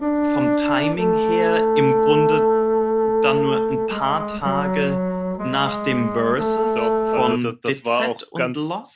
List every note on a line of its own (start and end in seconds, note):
0.00 0.96 D4
0.96 3.90 A3
3.90 4.39 G#3
4.44 5.37 F#3
5.37 6.36 G#3
6.37 7.35 A3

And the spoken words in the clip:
vom Timing her im Grunde dann nur ein paar Tage nach dem Versus Doch, also von also das, das war auch ganz Locks.